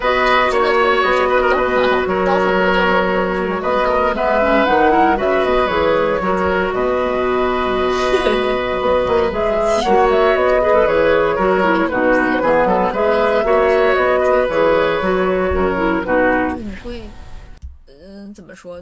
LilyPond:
<<
  \new Staff \with { instrumentName = "flute" } { \time 4/4 \tempo 4 = 116 dis''4 cis''4 dis''2 | cis''2. dis''4 | e''4 fis''4 e''8 dis''8 cis''4~ | cis''4 dis''2.~ |
dis''2 e''4 fis''8 e''8 | dis''4 cis''2 b'4~ | b'4 e''2 dis''4 | cis''2. b'4 | }
  \new Staff \with { instrumentName = "oboe" } { \time 4/4 b'4 cis''4. b'16 ais'16 b'4 | ais'2. b'8 ais'8 | b'4. ais'8 b'2 | ais'4 b'2.~ |
b'2. cis''4~ | cis''8 b'4. ais'4 fis'4 | gis'8 a'8 b'4 cis''4. b'8~ | b'2 ais'4 fis'4 | }
  \new Staff \with { instrumentName = "clarinet" } { \time 4/4 fis'1~ | fis'1 | b8 cis'8 dis'8 e'8 fis'4 gis'4 | fis'1~ |
fis'2 gis'4 fis'4~ | fis'8 gis'16 a'16 gis'4 fis'8 e'8 dis'4 | b4 gis'4 fis'2 | gis'4 fis'4. e'8 dis'4 | }
  \new Staff \with { instrumentName = "bassoon" } { \time 4/4 b4 ais4 b4 b,4 | fis2. b4 | gis4 dis4 cis8 b,8 e4 | fis4 b,2.~ |
b,4 b8 ais8 gis4 ais4 | b4 e4 fis4 b,4 | e8 fis8 gis4 ais4 b4 | e4 fis4 fis,4 b,4 | }
>>